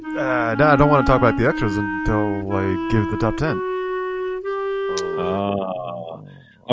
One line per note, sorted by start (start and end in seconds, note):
0.00 0.49 D#4
0.49 1.45 C#4
1.45 2.43 D#4
2.47 3.43 E4
3.43 4.41 F#4
4.41 5.40 G4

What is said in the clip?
Uh, no, I don't want to talk about the extras until I give the top ten. Oh, Ah.